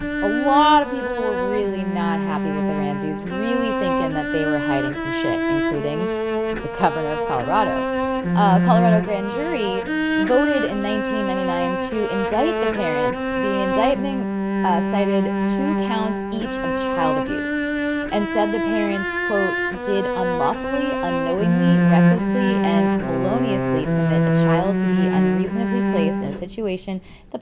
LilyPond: \new Staff \with { instrumentName = "cello" } { \time 4/4 \tempo 4 = 73 d'4 b4 g2 | c'4 d'4 e'4 a4 | ais4 c'4 f4 ais4 | dis'8 d'8 c'4. ais8 a8 b8 |
c'4 g2. | c'4 d'4 e'4 f'4 | b4 c'4 f4 g4 | c4 e4 fis4 g4 | }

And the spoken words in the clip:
a lot of people were really not happy with the Ramseys, really thinking that they were hiding some shit, including the governor of Colorado. Uh, Colorado grand jury voted in 1999 to indict the parents. The indictment uh, cited two counts each of child abuse and said the parents, quote, did unlawfully, unknowingly, recklessly, and feloniously permit a child to be unreasonably placed in a situation that